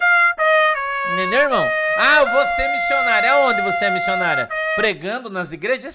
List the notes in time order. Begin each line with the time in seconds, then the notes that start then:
0.00 F5
0.38 D#5
0.74 C#5
1.50 D#5
2.24 F5
4.49 D#5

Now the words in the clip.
Entendeu, irmão? Ah, eu vou ser missionária. Aonde você é missionária? Pregando nas igrejas?